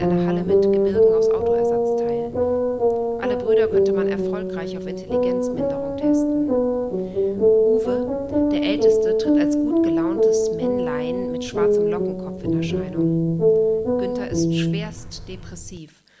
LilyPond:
\new Staff \with { instrumentName = "tuba" } { \time 4/4 \tempo 4 = 130 f4 g4 a4 ais4~ | ais4 b4 ais4 b8 a8 | g4 fis2 b4 | cis'4 d'4 b4 fis8 g8 |
a4 b8 cis'8 d'4 a4 | d'4 e'4 a4 b4~ | b4 gis4 fis4 e8 fis8 | e4 a4 b4 e4 | }